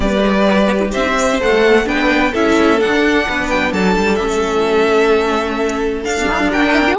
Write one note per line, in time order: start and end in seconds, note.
0.00 0.93 G3
0.00 1.40 G4
0.00 0.91 B4
0.00 0.91 D5
0.91 1.40 C4
0.91 1.84 C5
0.91 1.40 E5
1.40 1.86 A3
1.40 1.85 A4
1.40 1.87 F#5
1.85 2.33 B3
1.85 2.31 D4
1.85 2.32 B4
1.85 2.34 G5
2.32 2.80 C#4
2.32 2.77 E4
2.32 3.25 A4
2.32 2.80 E5
2.77 4.17 D4
2.77 3.27 D4
2.77 3.49 F#5
3.28 3.72 B3
3.28 3.72 B4
3.49 3.72 G5
3.72 3.95 F#3
3.72 6.49 A4
3.72 4.15 A5
3.96 4.19 G3
4.15 6.05 A3
4.15 6.04 C#4
4.15 6.01 E5
6.04 6.95 D4
6.04 6.51 F5
6.49 6.95 A#4
6.49 6.95 G5